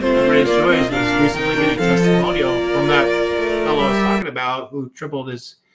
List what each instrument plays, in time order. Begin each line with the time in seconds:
0.00 cello A3, viola C4, violin F4 C5
0.44 viola A#3, cello A#3, violin D5
0.66 viola C4, violin D#5
0.89 cello A#2, viola D4, violin A#4 F5
1.32 cello D#3, viola D#4, violin G5
1.54 viola D4
1.77 cello F3, viola C4, violin A4 F5
2.03 viola F4, violin D#5
2.24 cello A#3, violin A#4 D5
3.36 cello A3
3.77 cello G3, viola G4, violin E5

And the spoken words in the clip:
my greatest joys was recently getting a testimonial from that fellow I was talking about who tripled his